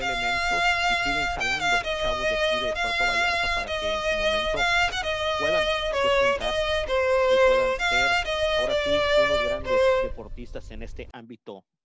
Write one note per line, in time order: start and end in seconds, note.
0.00 1.37 F5
1.40 1.60 G5
1.60 1.83 F5
1.83 2.74 D#5
2.74 3.66 F5
3.66 4.56 D#5
4.56 4.90 F5
4.92 5.02 F#5
5.02 5.92 D#5
5.92 6.38 C#5
6.40 6.86 D#5
6.87 7.78 C5
7.78 8.24 F5
8.24 8.69 D#5
8.69 9.60 D5
9.65 10.11 C5